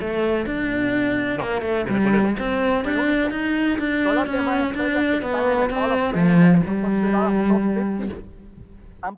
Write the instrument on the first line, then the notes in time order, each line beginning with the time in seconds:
cello
0.00 A3
0.46 D4
1.40 A#3
1.61 A3
1.89 G3
2.38 C4
2.84 D4
3.30 D#4
3.78 D4
4.26 C#4
4.74 D4
5.22 B3
5.69 C4
6.14 F3
6.66 G3